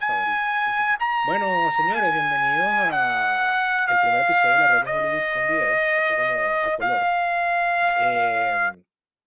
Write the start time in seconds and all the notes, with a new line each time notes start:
0.00 G#5
0.99 A#5
1.94 G#5
2.91 F#5
3.87 F5
4.86 D#5
6.80 F5